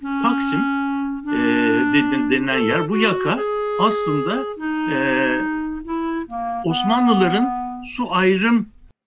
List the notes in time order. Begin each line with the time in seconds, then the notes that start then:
0.00 C#4
1.23 D4
2.49 A4
2.89 F#4
3.34 G#4
4.56 D#4
5.84 E4
6.27 A#3
6.66 B3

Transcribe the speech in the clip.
Taksim e, denilen yer, bu yaka aslında e, Osmanlıların su ayrım